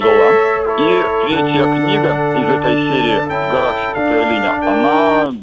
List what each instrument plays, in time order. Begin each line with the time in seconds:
0.00 tuba A3, trombone A4, horn C#5, trumpet E5
0.65 trombone E4, horn A4, trumpet C#5
1.30 tuba D3, trombone D4, trumpet F#5
2.62 tuba D4, trumpet A5
3.28 tuba C#4, trombone E4, trumpet G5
3.94 tuba D4, trombone D4, trumpet F5
4.61 horn A#4, trumpet G5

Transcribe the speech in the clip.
Зала. И третья книга из этой серии «В горах Сихотая линия», она